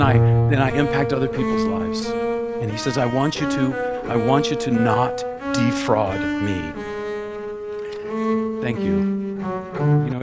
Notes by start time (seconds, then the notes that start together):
0.00 A#2
0.67 A#3
1.36 A3
2.01 A#3
2.69 D#4
3.39 C#4
3.70 B3
4.07 A#3
4.72 B3
5.39 C#4
6.09 D4
6.74 G#3
8.08 A3
8.74 G3
9.42 F#3
9.78 D3